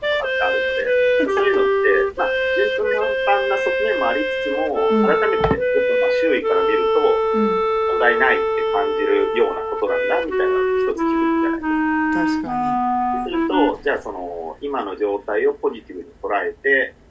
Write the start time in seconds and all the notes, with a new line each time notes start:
0.02 D5
0.23 C5
0.85 B4
1.26 G4
2.16 C5
2.82 B4
3.00 C5
4.73 A4
5.57 B4
6.41 A4
9.85 B4
10.28 F#4
10.95 E4
11.59 D#4
12.43 B3
13.30 E4
13.49 D4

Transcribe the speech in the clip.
ことがってあるので、そういうのって、まあ、順風満帆な側面もありつつも、うん。改めて、やっぱまあ周囲から見ると、うん。問題ないって感じるようなことなんだ、みたいなの一つ気づきじゃないですか。確かに。ですると、じゃあその今の状態をポジティブに捉えて、